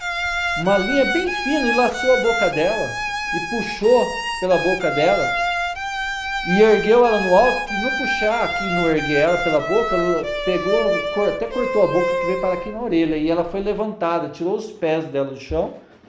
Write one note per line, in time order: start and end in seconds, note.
0.00 0.64 F5
0.65 1.26 F#5
1.26 1.90 G#5
1.93 2.24 F#5
2.24 2.52 F5
2.52 3.79 G#5
3.83 4.47 A#5
4.50 4.80 G#5
4.80 5.75 F5
5.75 7.02 G5
7.03 7.67 G#5
7.67 8.30 G5
8.30 8.94 F5
8.96 9.27 G5
9.27 9.59 F5
9.59 10.23 E5
10.23 11.50 D5
11.50 12.78 C5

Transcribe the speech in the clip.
uma linha bem fina e laçou a boca dela e puxou pela boca dela e ergueu ela no alto, que no puxar aqui, no erguer ela pela boca, pegou, até cortou a boca que veio para aqui na orelha. E ela foi levantada, tirou os pés dela do chão,